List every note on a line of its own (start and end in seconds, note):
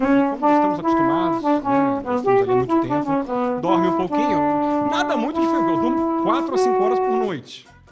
0.00 0.37 C#4
0.39 0.80 D4
0.81 1.41 E4
1.41 1.61 D4
1.62 2.02 C#4
2.04 2.24 B3
2.24 2.44 G4
2.44 2.64 F#4
2.65 2.86 E4
2.87 3.03 D4
3.03 3.23 C#4
3.26 3.64 B3
3.64 4.04 E4
4.07 5.29 D4
5.30 6.50 E4
6.50 7.29 F#4